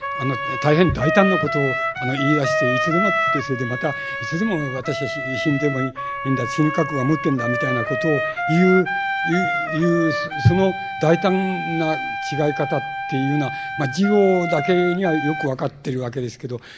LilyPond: \new Staff \with { instrumentName = "trumpet" } { \time 4/4 \tempo 4 = 124 cis''2 dis''4 e''4 | fis''8 e''8 dis''4 e''4 cis''4~ | cis''2 e''2~ | e''16 cis''2. d''8.~ |
d''16 dis''4 f''4 g''4 f''8. | dis''16 d''4 g''2~ g''8.~ | g''1~ | g''4 f''2 g''4 | }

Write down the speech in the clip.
あの、大変大胆なことを、あの、言い出して、いつでもって、それでまた、いつでも私は死んでもいいんだ、死ぬ覚悟は持ってんだ、みたいなことを言う、いう、その大胆な違い方っていうのは、まあ、二郎だけにはよくわかってるわけですけど、